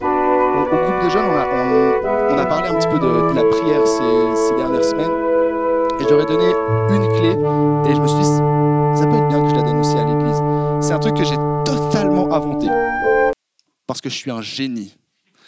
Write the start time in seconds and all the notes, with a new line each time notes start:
0.00 B3 D4 F#4 B4
0.65 F#4 B4 D5
1.68 A3
2.01 G#3 B3 E5
2.36 F#3
2.66 E3 E4 A4
3.00 G#4 D5
3.34 A3 A4 C#5
4.65 G#3 B4
6.00 A3 A4 C#5
6.67 A2
7.32 D3 D4 F#5
12.00 D4
12.65 A#3 A#4 G5
13.02 A3 C5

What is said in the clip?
Au, groupe de jeunes, on a, parlé un petit peu de, la prière ces, dernières semaines. Et je leur ai donné une clé. Et je me suis dit, ça peut être bien que je la donne aussi à l'église. C'est un truc que j'ai totalement inventé. Parce que je suis un génie.